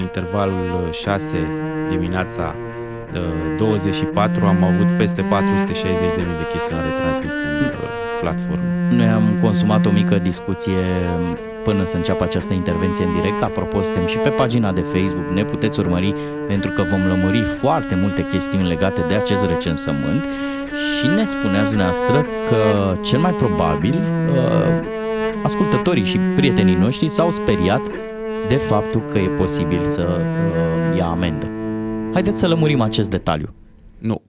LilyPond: \new Staff \with { instrumentName = "cello" } { \time 4/4 \tempo 4 = 58 ais4 dis4 ais,4 dis4 | f4 g8 a8 ais8 c'8 d'8 ais8 | f2 ais4 a4 | gis4 a4 d2 |
d'4 cis'4 b4 cis'4 | d'8 cis'8 b8 a8 gis4 e4 | a8 gis8 fis4 gis4 a4 | d4 e4 a,2 | }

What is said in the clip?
intervalul 6 dimineața uh, 24 am avut peste 460 de mii de chestionare transmise în uh, platformă. Noi am consumat o mică discuție până să înceapă această intervenție în direct. Apropo, suntem și pe pagina de Facebook, ne puteți urmări pentru că vom lămuri foarte multe chestiuni legate de acest recensământ și ne spuneați dumneavoastră că cel mai probabil uh, ascultătorii și prietenii noștri s-au speriat de faptul că e posibil să uh, ia amendă. Haideți să lămurim acest detaliu. Nu,